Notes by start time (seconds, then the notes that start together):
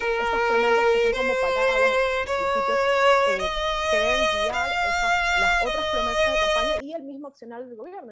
0.00 A#4
1.13 C5
2.26 C#5
3.39 D#5
4.52 F5
5.66 D#5